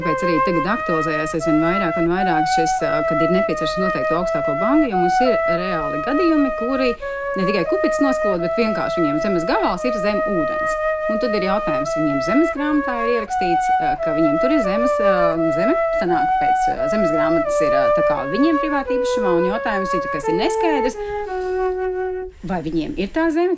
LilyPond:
\new Staff \with { instrumentName = "flute" } { \time 4/4 \tempo 4 = 86 c''4 dis''4 e''4 fis''4 | e''4 dis''4 e''4 fis''8 e''8 | dis''2 cis''4 dis''4 | e''2 dis''2~ |
dis''4 e''4 cis''4 fis''4 | e''4 d''4 e''4 fis''4 | e''4 d''4 cis''4 b'4 | cis''4 a'4 gis'8 fis'4. | }